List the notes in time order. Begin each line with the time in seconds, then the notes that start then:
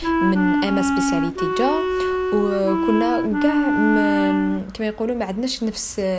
0.02 E4
0.34 D4
0.64 C#4
1.35 F#4
2.63 E4
3.29 D4